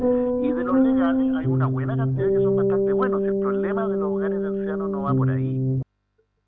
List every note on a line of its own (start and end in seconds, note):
0.00 0.70 B3
0.70 1.43 C4
1.43 2.17 C3
2.17 5.07 G3
5.07 5.80 C3